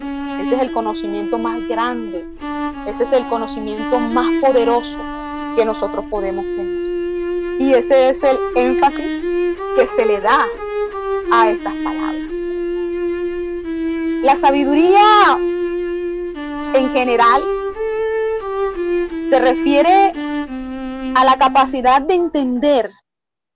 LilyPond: \new Staff \with { instrumentName = "viola" } { \time 4/4 \tempo 4 = 88 cis'4 e'2~ e'8 d'8 | cis'4. d'8 e'8 cis'8 d'4~ | d'4 f'2. | g'8 f'8 dis'8 f'8 g'8 gis'8 ais'8 gis'8 |
g'8 f'8 dis'4 f'2 | e'4 f'2. | d'4 g'4 a'4 g'8 f'8 | e'4. d'8 c'2 | }